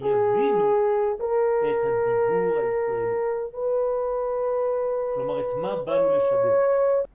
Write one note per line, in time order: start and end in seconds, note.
0.01 1.18 G#4
1.19 3.53 A#4
3.53 5.87 B4
5.87 7.05 C#5